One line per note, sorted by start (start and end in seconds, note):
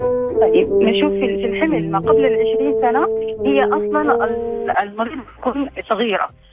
0.00 0.33 B3
0.33 0.66 A3
0.69 1.69 G3
1.69 2.02 E3
2.03 3.37 A3
3.37 4.04 G#3
4.04 4.71 A#3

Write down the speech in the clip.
طيب نشوف في الحمل ما قبل العشرين سنة هي أصلا ال- المريض تكون صغيرة.